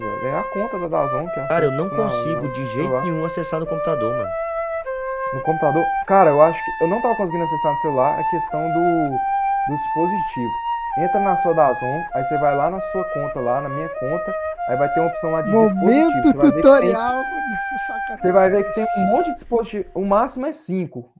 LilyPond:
\new Staff \with { instrumentName = "flute" } { \time 4/4 \tempo 4 = 99 c''4. d''8 e''4 d''4 | c''2 d''4 e''4 | c''4 g''4 a''2 | ais''4 a''4 f''4 g''4 |
a''4 ais''4 g''4 gis''4 | f''4 dis''4 cis''4 dis''4 | f''4 dis''4 f''4 d''4 | g''2 f''8 dis''8 f''4 | }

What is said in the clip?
velho. É a conta da Dazon que Cara, eu não na, consigo na- de jeito celular. nenhum acessar no computador, mano. No computador. Cara, eu acho que eu não tava conseguindo acessar no celular a questão do, do dispositivo. Entra na sua Dazon, aí você vai lá na sua conta, lá na minha conta, aí vai ter uma opção lá de dispositivo. Momento Você vai ver que tem, tutorial. Sacanagem. você vai ver que tem um monte de dispositivo. O máximo é cinco.